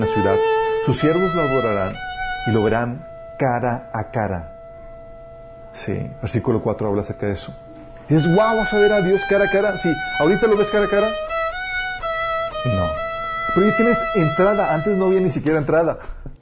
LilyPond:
\new Staff \with { instrumentName = "violin" } { \time 4/4 \tempo 4 = 125 a'2 e''2 | fis''2 e''2~ | e''1~ | e''1~ |
e''4 fis''2 g''4 | fis''2 dis''4. e''8 | fis''4 e''4 dis''4 e''4~ | e''1 | }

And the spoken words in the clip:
la ciudad, sus siervos lo adorarán y lo verán cara a cara. Sí, versículo 4 habla acerca de eso. Dices, wow, vas a ver a Dios cara a cara. Sí, ¿ahorita lo ves cara a cara? No. Pero ya tienes entrada, antes no había ni siquiera entrada